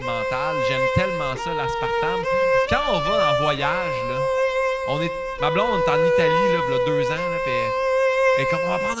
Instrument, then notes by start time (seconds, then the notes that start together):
violin
0.00 C5
1.37 A#4
2.23 C5
2.67 D5
3.59 C5
5.38 B4
7.16 C5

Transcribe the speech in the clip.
mental. J'aime tellement ça, l'aspartame. Quand on va en voyage, là, on est. Ma blonde, on est en Italie, là, il y a deux ans, là, puis elle est comme, on va prendre